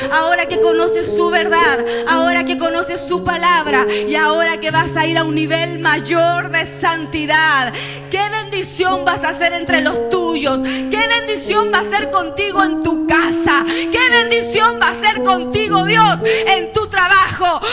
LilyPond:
\new Staff \with { instrumentName = "tuba" } { \time 4/4 \tempo 4 = 115 cis'4 a4 gis4 ais4 | c'4 cis'4 fis4 gis4~ | gis4 cis2.~ | cis1~ |
cis4 cis'4. c'8 ais4 | c'4 cis'4 gis4 cis'4 | dis'4 e'2 ais4~ | ais4 b4 e4 a4 | }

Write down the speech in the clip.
ahora que conoces su verdad, ahora que conoces su palabra y ahora que vas a ir a un nivel mayor de santidad. ¿Qué bendición vas a hacer entre los tuyos? ¿Qué bendición va a ser contigo en tu casa? ¿Qué bendición va a ser contigo Dios en tu trabajo?